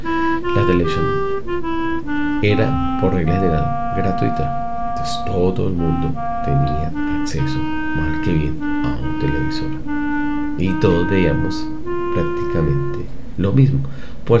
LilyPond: \new Staff \with { instrumentName = "clarinet" } { \time 4/4 \tempo 4 = 147 e'4 f'4 g'4. f'8 | e'4 d'4 c'2 | ais1~ | ais2 c'4 ais4~ |
ais4 d'4 dis'2~ | dis'4 d'4 dis'2 | d'2 dis'2~ | dis'4 f'2. | }